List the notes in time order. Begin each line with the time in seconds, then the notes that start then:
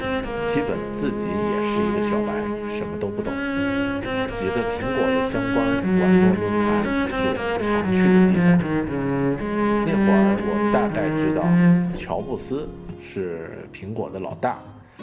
0.00 C4
0.24 A#3
0.72 G#3
3.25 C#4
4.04 C4
4.29 A#3
4.81 C4
5.32 C#4
5.83 F#3
6.34 G#3
6.84 C#4
7.10 C4
7.35 A#3
7.60 G#3
7.84 F#3
8.35 F3
8.61 D#3
8.88 C#3
9.40 G#3
9.87 G3
10.38 G#3
10.90 D#3
11.42 F3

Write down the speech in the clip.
基本自己也是一个小白，什么都不懂。几个苹果的相关网络论坛是我常去的地方。那会儿我大概知道乔布斯是苹果的老大，